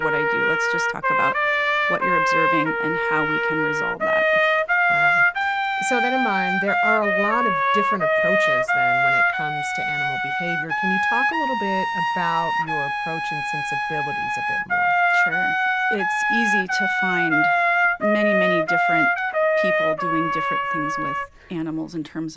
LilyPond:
\new Staff \with { instrumentName = "trumpet" } { \time 4/4 \tempo 4 = 90 ais'4. c''8 d''4 c''4 | ais'2 dis''4 f''4 | g''2 f''8 dis''8 cis''4 | dis''4 f''4 fis''2 |
gis''4 ais''2 gis''4~ | gis''2 f''4 fis''4 | gis''4 fis''4 f''4 dis''4 | f''8. fis''16 dis''4 cis''2 | }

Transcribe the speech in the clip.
what I do. Let's just talk about what you're observing and how we can resolve that. Wow. So, that in mind, there are a lot of different approaches then when it comes to animal behavior. Can you talk a little bit about your approach and sensibilities a bit more? Sure. It's easy to find many, many different people doing different things with animals in terms